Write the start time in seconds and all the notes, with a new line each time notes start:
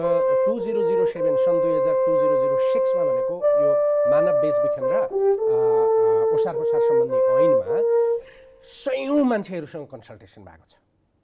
0.00 C5
0.57 A#4
1.14 C5
3.40 D5
4.80 C5
5.10 G4
5.37 A4
6.52 A#4
7.08 C5
7.66 A#4